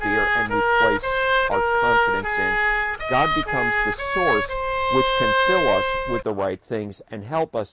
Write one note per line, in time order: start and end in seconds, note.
0.00 0.49 G#4
0.49 0.99 A#4
1.02 1.51 C5
1.51 2.23 A#4
2.23 2.97 G#4
2.99 3.46 D#5
3.46 3.96 G#4
3.98 4.48 C#5
4.48 6.22 C5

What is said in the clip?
dear and we place our confidence in. God becomes the source which can fill us with the right things and help us